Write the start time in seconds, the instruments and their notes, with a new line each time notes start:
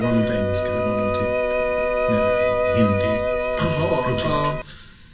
0.00 cello B3, viola F#4, violin B4 D#5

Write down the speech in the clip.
var nog inte engelska, det var nog typ eh, hindi. Jaha. Ja.